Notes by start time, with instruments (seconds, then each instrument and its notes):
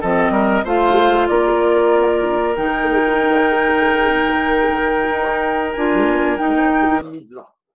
0.00 bassoon F3, clarinet C4, oboe A4, flute D#5
0.30 bassoon G3, oboe A#4
0.64 bassoon A3, clarinet F4, oboe C5, flute F5
1.27 bassoon A#3, oboe A#4, flute D5
2.55 bassoon D#3, clarinet D#4, flute G5
5.10 bassoon D#4
5.72 bassoon D4, clarinet F4, flute G#5
6.37 clarinet D#4, bassoon D#4, flute G5